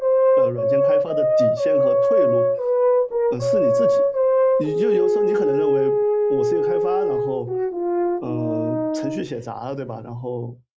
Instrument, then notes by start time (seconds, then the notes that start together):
horn
0.00 C5
0.55 C#5
1.07 D#5
1.57 C#5
2.57 B4
3.10 A#4
3.38 C#5
4.13 C5
4.64 G#4
7.47 F#4
7.71 F4
8.24 D#4